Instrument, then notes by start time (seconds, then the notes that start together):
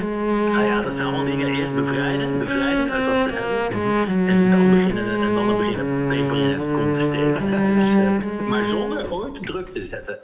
cello
0.00 G#3
0.84 C#3
2.47 C#4
2.88 C4
3.29 A#3
3.73 G#3
4.07 F#3
4.92 G#3
5.76 C#3
6.56 D3
7.38 G3
8.21 G#3